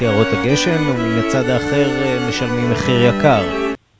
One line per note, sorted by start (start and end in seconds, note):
0.00 0.48 A#3
0.00 0.46 C#4
0.00 0.47 C#5
0.00 0.48 F#5
0.46 0.95 B3
0.46 0.93 D4
0.46 1.17 B4
0.46 0.71 G5
0.71 0.95 F#5
0.95 1.41 C#4
0.95 1.42 E4
0.95 1.40 E5
1.20 2.35 A4
1.40 2.09 D4
1.40 3.30 D4
1.40 2.81 F#5
2.09 2.33 C#4
2.35 2.60 B3
2.35 3.29 B4
2.60 2.82 A3
2.81 3.29 G3
2.81 3.75 E5
3.30 3.75 A3
3.30 3.75 C#4
3.30 3.51 A4
3.51 3.74 G4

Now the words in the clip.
יערות הגשם, ומן הצד האחר משלמים מחיר יקר.